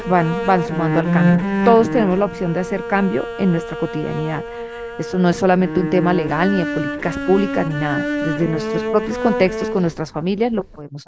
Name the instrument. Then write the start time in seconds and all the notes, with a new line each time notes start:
cello
0.00 A#3
0.69 D#3
1.04 F3
1.41 G3
1.76 D#3
2.12 A#3
5.59 D#3
6.28 D4
7.02 C#4
7.71 D4
8.40 A3
9.09 B3
9.47 A3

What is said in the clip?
van, van sumando al cambio. Todos tenemos la opción de hacer cambio en nuestra cotidianidad. Esto no es solamente un tema legal ni de políticas públicas ni nada. Desde nuestros propios contextos con nuestras familias lo podemos